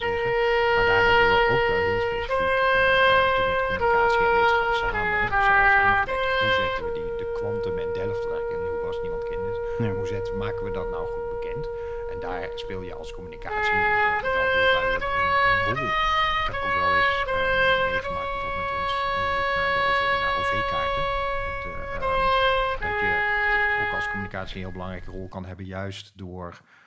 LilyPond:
\new Staff \with { instrumentName = "oboe" } { \time 4/4 \tempo 4 = 79 ais'2. c''4~ | c''4 ais'4. gis'8 g'4 | c''4 ais'2.~ | ais'1~ |
ais'4.~ ais'16 gis'4 c''4 cis''16~ | cis''8. dis''4 cis''4 c''4 cis''16~ | cis''1~ | cis''4 c''4 gis'2 | }